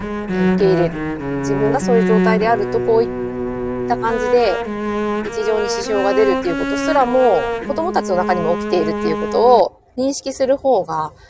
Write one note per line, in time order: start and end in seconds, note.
0.00 0.28 G#3
0.28 0.58 F#3
0.61 0.91 E3
0.92 1.19 D#3
1.19 1.79 C#3
1.80 2.40 F#3
2.43 4.07 B2
4.07 4.37 B3
4.37 4.65 A#3
4.65 5.25 G#3
5.26 5.84 A#3
5.84 6.44 C4
6.45 7.01 C#4
7.01 7.61 A#3
7.64 9.59 G#3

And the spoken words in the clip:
え受け入れる。自分がそういう状態であると、こういった感じで、日常に支障が出るっていうことすらも、子供たちの中にも起きているっていうことを認識する方が、